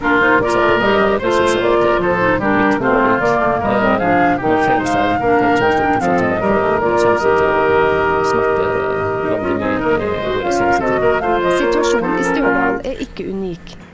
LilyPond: <<
  \new Staff \with { instrumentName = "flute" } { \time 4/4 \tempo 4 = 150 ais'8 c''8 d''4 dis''4 c''4 | d''4 c''4 ais'4 c''4 | d''4 dis''4 f''4 g''4 | f''2 g''4 f''8 dis''8~ |
dis''4 d''4 dis''2~ | dis''1~ | dis''2 f''4 dis''4 | f''8 dis''8 cis''4 c''8 ais'4. | }
  \new Staff \with { instrumentName = "oboe" } { \time 4/4 f'4 ais'2 c''4~ | c''8 ais'8 a'4 g'4 f'4~ | f'4 ais'4 gis'4 g'4 | c''4 ais'2 a'4 |
ais'1~ | ais'1 | gis'8 ais'8 c''4. ais'8 a'8 ais'8 | c''4. ais'8 a'4 f'4 | }
  \new Staff \with { instrumentName = "clarinet" } { \time 4/4 d'8 dis'8 f'4 g'4 f'4~ | f'4. dis'8 d'4 c'4 | ais4. c'8 d'4 dis'4~ | dis'4 d'4 dis'8 d'8 c'4 |
g'4 f'4 g'2~ | g'2.~ g'8 f'8 | dis'4 gis'8 fis'8 f'4 fis'4 | f'2 dis'8 cis'4. | }
  \new Staff \with { instrumentName = "bassoon" } { \time 4/4 ais4. a8 g4 a4 | ais4 f4 g4 a4 | ais8 a8 g4 f4 dis4 | gis4 ais4 dis4 f4 |
g8 a8 ais4 dis2~ | dis2. dis'8 cis'8 | c'8 ais8 gis4 cis'4 c'8 ais8 | a8 f8 ais4 f4 ais,4 | }
>>